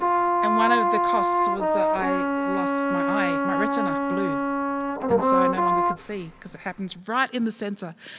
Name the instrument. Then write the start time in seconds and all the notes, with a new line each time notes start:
trombone
0.00 F4
1.59 D#4
2.01 C#4
5.02 C4
5.08 A#3
5.19 C4
5.56 F4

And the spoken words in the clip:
And one of the costs was that I lost my eye, my retina blew. And so I no longer could see because it happens right in the center